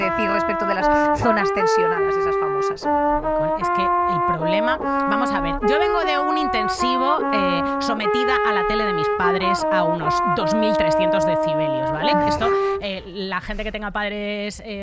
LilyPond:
\new Staff \with { instrumentName = "trombone" } { \time 4/4 \tempo 4 = 150 e'2 d'4 e'8 g'8 | a'4 g'2 d'4 | dis'4 f'2 dis'4 | cis'2 gis'4 fis'4~ |
fis'4 f'4 cis'2 | gis'2. g'8 f'8 | dis'4 f'4 dis'2~ | dis'2 d'4 g'4 | }